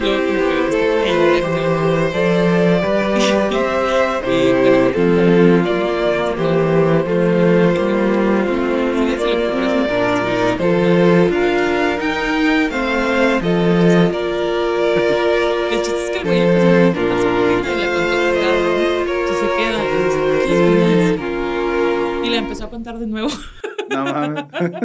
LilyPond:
<<
  \new Staff \with { instrumentName = "violin" } { \time 4/4 \tempo 4 = 85 c''2. d''4~ | d''4 e''4 c''4 a'4 | d''4 c''2.~ | c''4 d''2 c''4 |
f''4 g''4 f''4 dis''4 | d''2. c''4 | ais'4 f''4 dis''4 cis''4 | c''2 ais'2 | }
  \new Staff \with { instrumentName = "violin" } { \time 4/4 g'4 a'8 b'8 c''2 | b'4 c''4 g'4 f'4~ | f'4 g'4 f'2~ | f'2 ais'4 a'4 |
ais'2 c''4 a'4 | ais'2. a'4 | f'4 c''2 ais'4~ | ais'4 a'4 f'2 | }
  \new Staff \with { instrumentName = "viola" } { \time 4/4 e'4. f'8 g'4 a'4 | g'2 e'4 c'4 | ais2 a4 ais4 | c'4 ais8 c'8 d'8 dis'8 f'4~ |
f'4 dis'4 c'4 f'4~ | f'2.~ f'8 c'8 | d'4 f'2. | fis'4 f'8 dis'8 cis'2 | }
  \new Staff \with { instrumentName = "cello" } { \time 4/4 c'8 b8 a4 e4 f4 | g4 c'4 c4 f4 | ais4 e4 f4 g4 | a4 ais4 ais,4 f4 |
d'4 dis'4 a4 f4 | ais2. f4 | ais,4 a2 ais4 | dis4 f4 ais2 | }
>>